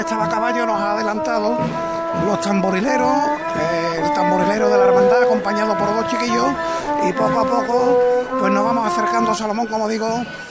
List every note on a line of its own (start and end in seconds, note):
0.00 1.14 E4
1.14 1.69 D#4
1.69 2.83 E4
2.83 3.39 D4
3.39 3.96 E4
3.99 4.56 D4
4.56 5.42 B3
5.42 6.28 E4
6.28 6.54 F4
6.54 6.82 E4
6.85 7.13 D4
7.13 7.68 C4
7.68 8.25 B3
8.29 8.83 C4
8.83 9.40 F4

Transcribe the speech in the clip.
estaba a caballo, nos ha adelantado los tamborileros, el tamborilero de la hermandad, acompañado por dos chiquillos, y poco a poco, pues nos vamos acercando Salomón, como digo,